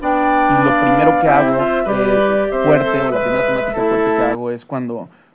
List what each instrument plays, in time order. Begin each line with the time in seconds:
0.00 bassoon B3, clarinet D4, oboe D5, flute G5
0.65 flute F5
1.24 bassoon C4, clarinet E4, oboe G4, flute E5
1.51 clarinet F4, oboe C5
1.84 bassoon G3, clarinet G4, oboe B4, flute D5
2.50 bassoon C4, oboe C5, flute E5
2.82 clarinet A4
3.10 bassoon G#3, oboe B4, clarinet B4
3.73 bassoon A3, clarinet E4, oboe A4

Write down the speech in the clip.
Y lo primero que hago eh, fuerte, o la primera temática fuerte que hago es cuando